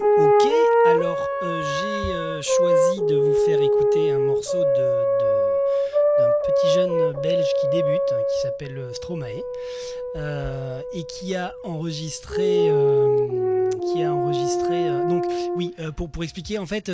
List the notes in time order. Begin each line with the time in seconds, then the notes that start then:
0.00 G#4
0.49 A#4
0.98 C#5
2.46 C5
2.97 G#4
4.46 C#5
5.92 D5
6.41 C#5
6.88 B4
7.14 C#5
8.62 B4
12.30 G#4
13.28 F#4
13.77 F4